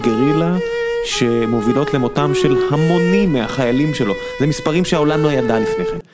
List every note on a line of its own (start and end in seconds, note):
0.00 0.53 G#4
0.55 1.09 A#4
1.10 2.16 G#4
2.16 2.71 F#4
2.72 3.27 A#4
3.27 4.90 B4
4.92 6.01 A4